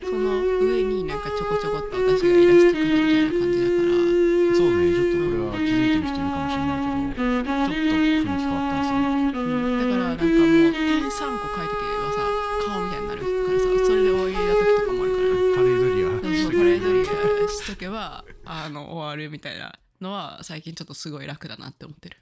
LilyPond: \new Staff \with { instrumentName = "viola" } { \time 4/4 \tempo 4 = 109 fis'2 gis'4. fis'8 | f'4 dis'4 f'2~ | f'2 dis'4 cis'4~ | cis'4 b8 cis'8 dis'4 cis'4~ |
cis'4 b4. e'4 dis'8 | gis'1 | fis'2 gis'4 fis'4~ | fis'4. dis'8 f'8 fis'8 gis'4 | }